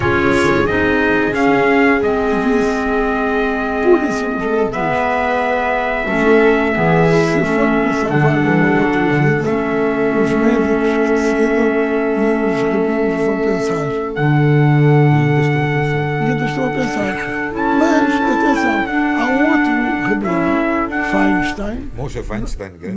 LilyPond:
<<
  \new Staff \with { instrumentName = "trumpet" } { \time 4/4 \tempo 4 = 89 cis''4 dis''4 f''4 dis''4~ | dis''2. e''4~ | e''1 | fis''2 e''2~ |
e''1~ | e''4 fis''2.~ | fis''2 a''4. g''8 | fis''2 e''4 fis''4 | }
  \new Staff \with { instrumentName = "viola" } { \time 4/4 gis'1~ | gis'2~ gis'8 a'8 b'4~ | b'4 a'4 gis'4 a'4~ | a'1~ |
a'1~ | a'1~ | a'1~ | a'1 | }
  \new Staff \with { instrumentName = "clarinet" } { \time 4/4 f'4 dis'4 cis'4 c'4~ | c'2. b4~ | b4 cis'4 b8 e'8 cis'4 | d'2 cis'2~ |
cis'1~ | cis'4 d'2.~ | d'2 e'8 d'8 e'4 | d'2 e'4 d'4 | }
  \new Staff \with { instrumentName = "double bass" } { \time 4/4 cis'4 c'4 cis'4 gis4~ | gis1~ | gis4 a4 e4 a4 | d8 e8 fis8 d8 a2~ |
a1~ | a4 d2.~ | d4 d'4 cis'2 | d'2 cis'4 d'4 | }
>>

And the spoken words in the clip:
Um parecer rabínico. um parecer que disse pura e simplesmente isto. Os- se for para salvar uma outra vida, os médicos que decidam e os rabinos vão pensar. E ainda estão a pensar. E ainda estou a pensar. Mas, atenção, há um outro rabino, Feinstein, Moshe Feinstein, grande.